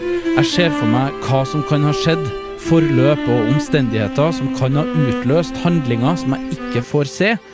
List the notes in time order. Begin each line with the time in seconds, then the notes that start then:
0.00 F4
0.23 E4
0.50 D4
1.05 G4
2.64 E4
3.15 D4
3.65 C4
4.72 B3
5.24 C4
6.57 B3